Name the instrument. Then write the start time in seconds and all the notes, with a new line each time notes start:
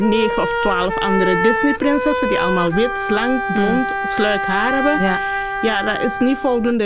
oboe
0.00 A#4
0.88 A4
1.80 B4
2.70 G4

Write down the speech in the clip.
9 of 12 andere Disney-prinsessen die allemaal wit, slank, blond, mm. sluik haar hebben. Ja. Ja, dat is niet voldoende